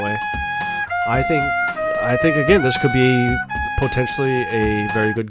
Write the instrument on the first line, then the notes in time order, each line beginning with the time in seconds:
trumpet
0.00 G#5
0.89 F5
1.75 D#5
2.58 F#5
3.48 G#5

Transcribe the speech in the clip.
way. I think, I think again, this could be potentially a very good